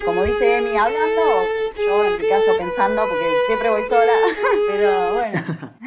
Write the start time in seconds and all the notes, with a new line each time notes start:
0.00 G#4
0.84 A4
1.76 G#4
2.20 A4
2.60 B4
3.89 A4
4.35 G#4